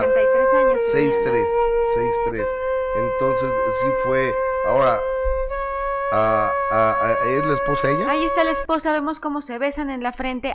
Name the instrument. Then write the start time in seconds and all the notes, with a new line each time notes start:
flute
0.00 C5
0.74 A#4
2.37 C5
5.49 C#5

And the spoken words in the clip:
63 años. 6'3, 6'3. Entonces sí fue, ahora, ¿Es la esposa ella? Ahí está la esposa, vemos cómo se besan en la frente.